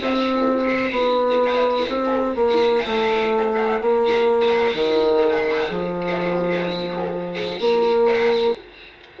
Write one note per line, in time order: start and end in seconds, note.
0.00 0.91 C4
0.91 1.86 B3
1.88 2.35 C4
2.35 2.83 A#3
2.85 3.81 A3
3.81 4.74 A#3
4.74 5.69 D#3
5.69 7.59 F3
7.59 8.55 A#3